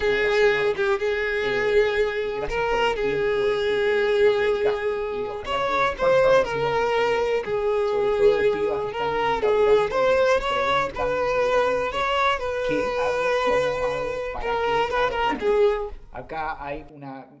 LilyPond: \new Staff \with { instrumentName = "violin" } { \time 4/4 \tempo 4 = 121 gis'4. g'8 gis'2~ | gis'4 ais'4 gis'2~ | gis'2. cis''4 | c''4 ais'2 gis'4~ |
gis'2 ais'4 gis'4 | c''4 cis''4 b'2 | cis''4 b'2.~ | b'4 ais'4 b'8 ais'8 gis'4 | }